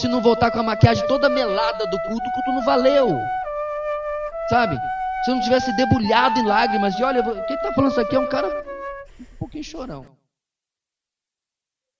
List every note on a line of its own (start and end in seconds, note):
0.00 0.86 E5
0.86 1.71 D5
1.71 2.14 E5
2.16 2.60 F#5
2.60 3.01 E5
3.01 3.44 F#5
3.44 4.30 D5
4.31 4.74 E5
4.74 5.57 F#5
5.57 6.00 G5
6.04 6.46 A5
6.46 6.89 G5
6.89 7.32 F#5
7.34 7.77 E5
7.77 8.63 D5
8.64 9.07 C#5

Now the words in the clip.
se não voltar com a maquiagem toda melada do culto, o culto não valeu. Sabe? Se não tivesse debulhado em lágrimas, e olha, quem está falando isso aqui é um cara um pouquinho chorão.